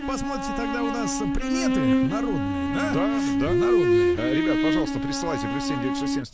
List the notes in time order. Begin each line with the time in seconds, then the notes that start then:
0.00 C#4
1.39 C4
2.09 C#4
3.47 F4
4.17 D#4
4.84 C#4